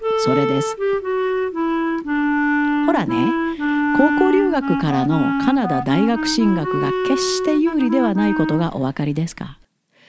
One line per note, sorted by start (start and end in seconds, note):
0.00 0.76 A4
0.77 1.01 G4
1.01 1.51 F#4
1.51 2.02 E4
2.03 3.05 D4
3.05 3.55 E4
3.56 4.57 D4
4.57 4.83 C#4
4.85 5.06 B3
5.06 5.57 C#4
5.59 5.84 B3
5.85 6.10 C#4
6.11 6.37 D#4
6.37 6.61 E4
6.61 7.62 F#4
7.62 7.75 E4
7.76 7.87 D#4
7.87 8.12 E4
8.12 8.63 D#4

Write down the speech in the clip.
それです。ほらね、高校留学からのカナダ大学進学が決して有利ではないことがお分かりですか？